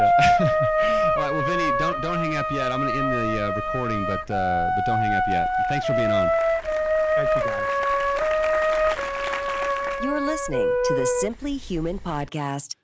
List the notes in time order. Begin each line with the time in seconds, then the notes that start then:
0.00 F5
0.38 D#5
1.16 C#5
1.91 D#5
4.29 F#5
5.82 E5
6.63 D#5
7.41 C#5
8.17 D#5
8.96 C#5
10.51 B4